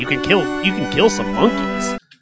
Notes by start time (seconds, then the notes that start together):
0.00 D4 F#4 F#5
0.66 G3 B4
1.32 C#4 E5
1.68 B3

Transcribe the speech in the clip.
You can kill you can kill some monkeys.